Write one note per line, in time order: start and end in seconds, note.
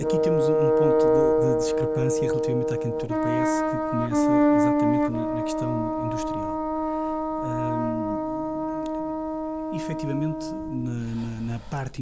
0.00 3.05 D#3
3.08 4.09 D#4
4.09 5.10 D4
5.10 10.95 D#4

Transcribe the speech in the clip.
aqui temos um ponto de, de discrepância relativamente à candidatura do PS que começa exatamente na, na questão industrial. Efetivamente, na, na, na, parte